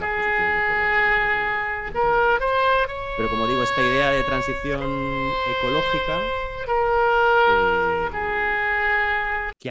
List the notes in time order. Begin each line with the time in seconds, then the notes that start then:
0.00 G#4
1.94 A#4
2.39 C5
2.87 C#5
4.80 C5
6.67 A#4
8.13 G#4